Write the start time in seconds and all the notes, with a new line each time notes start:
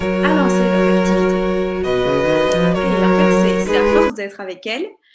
0.00 F#3 F#4 A#4 C#5
1.83 B2 B4 D#5
2.04 C#3
2.24 D#3
2.53 F3
2.74 F#3 A#4 C#5
3.63 G#3 D#4 G#4 B4
3.90 E4